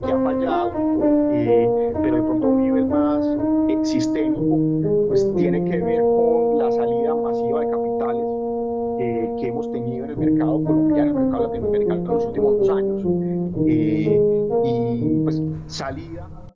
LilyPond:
\new Staff \with { instrumentName = "tuba" } { \time 4/4 \tempo 4 = 124 c'4 f'8 dis'8 d'4 ais4 | dis'4 c'4 d'4 dis'4~ | dis'4 dis4 gis8 g8 f4 | ais1~ |
ais1~ | ais4 dis4 dis'8 d'8 c'8 ais8 | gis8 f8 ais8 gis8 g4 f4 | dis4 gis4 ais4 dis4 | }